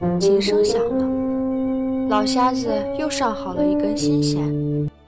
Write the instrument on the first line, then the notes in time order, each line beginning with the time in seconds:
tuba
0.01 F3
0.20 G3
0.45 G#3
0.68 A#3
0.89 C4
2.65 C#4
3.56 D4
3.98 D3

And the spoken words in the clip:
琴声响了，老瞎子又上好了一根新弦。